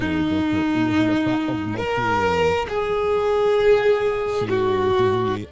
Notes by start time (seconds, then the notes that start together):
0.00 D#4
1.77 A#4
2.68 G#4
4.49 F#4